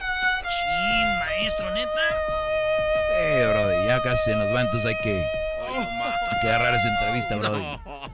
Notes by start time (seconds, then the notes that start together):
0.00 F#5
0.43 F5
1.27 D#5
5.73 F5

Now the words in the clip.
Chin, maestro, neta. Sí, Brody, ya casi se nos va, entonces hay que, ma. hay que agarrar esa entrevista, Brody.